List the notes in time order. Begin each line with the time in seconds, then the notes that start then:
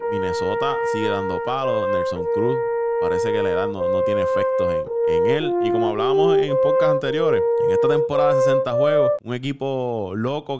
0.00 A#4
1.61 C5
2.15 A#4
3.77 C5
4.86 A#4
5.39 F4
5.94 G4
6.47 C5
7.03 A#4
8.11 C5
8.69 D5